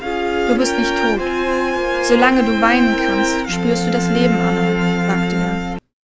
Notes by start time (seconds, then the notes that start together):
0.00 C#4 F4 G#4 F5
0.60 A#4 G5
1.15 C4 C5 G#5
1.75 A#3
2.31 C4 E4 G5
2.90 A#4
3.44 F3 C4 F5
3.50 A4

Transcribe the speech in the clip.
Du bist nicht tot. Solange du weinen kannst, spürst du das Leben, Anna, sagte er.